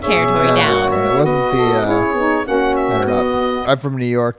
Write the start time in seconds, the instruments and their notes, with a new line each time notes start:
0.00 tuba C#4, saxophone G#4 C#5, oboe E5
0.33 tuba B3
0.60 tuba A#3, saxophone F#4, oboe F#5
0.91 oboe E5
1.22 tuba B3, saxophone B4, oboe D#5
1.56 saxophone A4
1.83 tuba C#4, saxophone E4 G#4, oboe C#5
2.14 tuba B3, saxophone D#4
2.44 tuba A#3, saxophone C#4 F#4, oboe F#5
2.75 oboe E5
3.04 tuba B3, saxophone B3, oboe D#5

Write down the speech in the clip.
territory no, down. and it wasn't the. uh I don't know. I'm from New York.